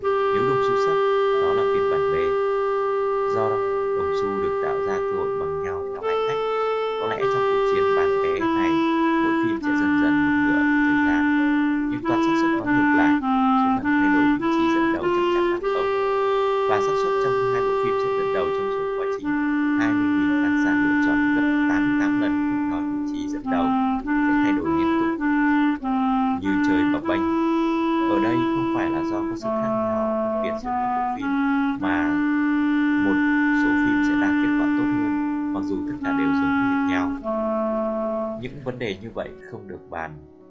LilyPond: \new Staff \with { instrumentName = "clarinet" } { \time 4/4 \tempo 4 = 50 g'1~ | g'4 a'4 g'4 e'4 | d'2 e'8 d'8 c'8 d'8 | e'8 f'8 g'2. |
d'2.~ d'8 c'8 | d'8 e'8 d'8 c'8 d'8 e'4.~ | e'8 a4 b8 cis'8 d'4.~ | d'2 cis'4 a4 | }